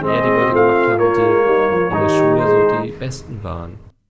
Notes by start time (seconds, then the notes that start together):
0.00 G#3 C4 G#4
0.06 D#5
0.39 F#4
0.50 A3 F4 F5
0.96 A#3 C#5
1.22 G#3
1.45 G3 D#4
1.69 F3 F4
1.93 D#3 D#4 G4
2.37 G#3 G#4 C5